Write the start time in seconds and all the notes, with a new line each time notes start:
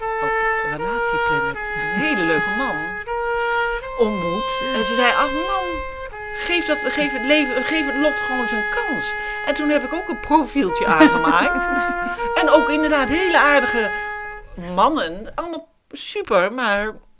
0.00 A4
0.78 A#4
1.54 G#4
3.06 A#4
3.81 C5
6.11 G#4
10.67 A#4
11.41 F4
12.17 A#4
12.93 G#4